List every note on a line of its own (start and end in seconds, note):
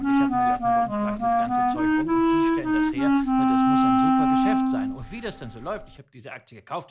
0.00 0.28 C#4
0.28 0.57 B3
0.59 0.86 A#3
0.86 1.15 G#3
1.19 1.46 A#3
1.46 1.74 B3
1.74 2.03 D#4
2.04 2.61 E4
2.61 2.90 D#4
2.94 3.23 C#4
3.23 4.97 C4